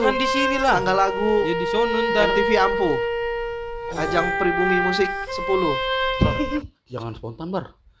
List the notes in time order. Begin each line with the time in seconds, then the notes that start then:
0.00 C5
0.67 A#4
3.95 G4
5.27 C5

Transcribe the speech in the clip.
jangan di sini lah. tanggal lagu Ya di sono ntar. MTV Ampuh. Ajang pribumi musik 10. Jangan spontan, Bar.